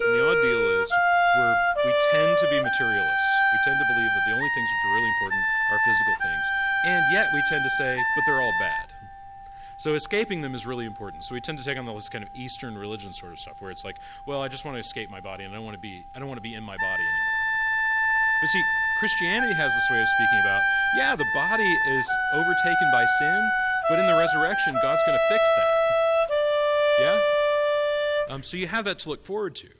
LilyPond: \new Staff \with { instrumentName = "clarinet" } { \time 4/4 \tempo 4 = 68 ais'4 f''4 d''4 g''4~ | g''4 ais''4 a''4 g''4~ | g''4 a''4 g''2~ | g''1~ |
g''2. a''4~ | a''2 g''2 | a''4 fis''2 e''8 fis''16 g''16 | e''4.~ e''16 d''2~ d''16 | }